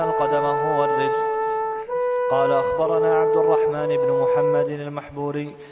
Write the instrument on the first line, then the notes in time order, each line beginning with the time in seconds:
horn
0.00 A4
1.87 B4
2.82 A4
3.77 B4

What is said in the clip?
القدم هو الرجل. قال أخبرنا عبد الرحمن بن محمد المحبوري